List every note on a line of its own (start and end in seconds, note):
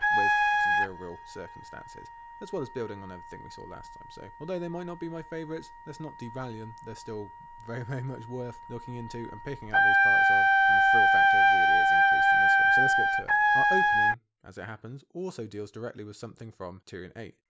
0.00 0.87 G#5
0.87 9.69 A#5
9.73 13.26 G5
13.27 14.14 G#5